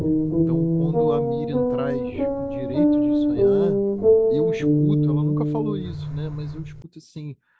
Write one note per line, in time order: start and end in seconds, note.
0.00 0.31 D#3
0.31 0.93 E3
0.93 1.52 A#3
1.52 2.13 B3
2.17 2.74 C#4
2.74 3.35 D4
3.36 3.98 G3
4.01 4.59 A3
4.59 5.82 D3